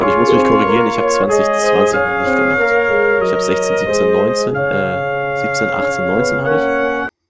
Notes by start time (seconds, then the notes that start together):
0.00 C#4 F4 G#4 C#5
0.33 C4
0.65 A#3 A#4
0.98 C#5
1.27 G#3 G#4 D#5
1.62 C5
1.92 C#4 C#5 F5
2.25 C4
2.57 A#3 A#4
2.88 G#3
3.19 F#3 D#5
3.85 G#3 G#4 C5
4.51 C#3 C#5 F5
5.78 C#4
6.16 B3
6.43 A#3 C#4 F#5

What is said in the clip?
Und ich muss mich korrigieren, ich habe 2020 noch nicht gemacht. Ich habe 16, 17, 19 äh, 17, 18, 19 habe ich.